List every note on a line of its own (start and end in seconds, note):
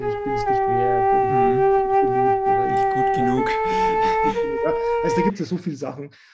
0.00 0.46 G#4
0.46 3.36 G4
3.36 4.33 A4
4.33 5.30 A#4